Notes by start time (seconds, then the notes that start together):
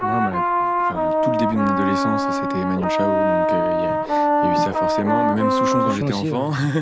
0.00 F#4
0.32 F4
0.94 D#4
1.55 C#4
2.82 D#4
4.07 D4
4.73 D#4
5.05 D4
5.37 C4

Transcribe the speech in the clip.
Moi, enfin, tout le début de mon adolescence, c'était Emmanuel Chao, donc euh, il y, a, y, a, eu ça forcément, mais même Souchon quand j'étais enfant,